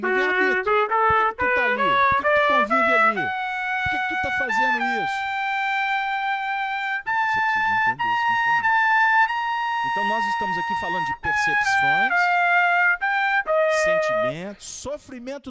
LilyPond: \new Staff \with { instrumentName = "trumpet" } { \time 4/4 \tempo 4 = 134 fis'4. gis'8 a'4 b'4 | cis''4 d''4 e''4 fis''4~ | fis''2 a''8. g''4~ g''16~ | g''2.~ g''8. a''16~ |
a''4.~ a''16 ais''4. a''8.~ | a''8. ais''2.~ ais''16~ | ais''4 gis''4 g''4 f''4~ | f''4 g''4 dis''2 | }